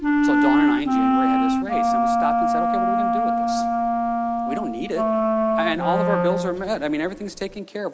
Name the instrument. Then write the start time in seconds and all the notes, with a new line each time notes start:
clarinet
0.00 D4
0.83 C4
1.65 A#3
4.94 A3
5.75 F3